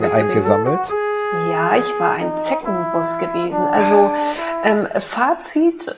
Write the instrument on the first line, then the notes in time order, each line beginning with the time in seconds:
trombone
0.00 G#4
0.43 A4
0.65 F#4
0.89 G#4
2.19 D#4
2.64 E4
3.50 D4
4.36 E4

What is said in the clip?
mitbringen. eingesammelt? Ja, ich war ein Zeckenbus gewesen. Also ähm, Fazit,